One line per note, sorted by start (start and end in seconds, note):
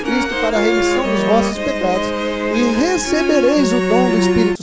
0.00 0.76 A#3
0.00 0.27 C#4
0.00 0.28 A#4
0.00 0.50 F#5
0.30 0.54 D#4
0.30 0.52 C5
0.50 1.04 F4
0.50 1.53 C#5
0.50 1.01 F5
0.81 1.04 G#3
1.01 1.52 G3
1.01 1.54 A#3
1.01 2.53 D#5
1.52 3.03 G#3
1.52 3.06 D#4
1.52 3.03 C5
2.53 3.54 G#5
3.03 3.56 C#4
3.03 3.56 F4
3.03 4.54 C#5
3.56 4.56 F#3
3.56 4.07 F#4
3.56 4.56 A#5
4.07 4.56 F4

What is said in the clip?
Cristo para a remissão dos vossos pecados, e recebereis o dom do Espírito